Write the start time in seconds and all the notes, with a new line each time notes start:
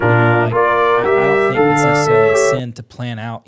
0.00 A#2 D4 F4 A#4
0.51 A#3 F4 A#4 D5
1.03 G3 G4 E5
1.54 D3 A4 F5
1.80 D5
2.05 A3 C#5 E5
2.31 G4